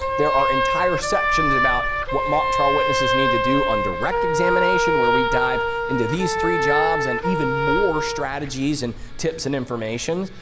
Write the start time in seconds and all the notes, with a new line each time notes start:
0.00 C5
1.02 D5
2.07 C5
4.10 A#4
6.18 A4
7.22 A#4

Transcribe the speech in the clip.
There are entire sections about what mock trial witnesses need to do on direct examination, where we dive into these three jobs and even more strategies and tips and information.